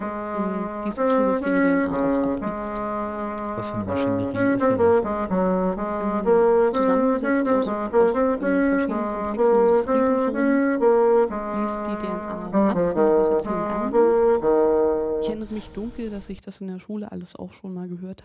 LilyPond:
\new Staff \with { instrumentName = "bassoon" } { \time 4/4 \tempo 4 = 125 gis2 c'4 cis'4 | cis4 gis2. | cis4 cis'8 c'8 ais8 gis8 fis4 | gis4 ais4 c'4 cis'8 c'8 |
gis8 ais8 c'8 cis'4 gis4 ais8~ | ais8 c'4 cis'4 ais4 gis8~ | gis2 g8 f8 dis4 | gis4 ais4 dis2 | }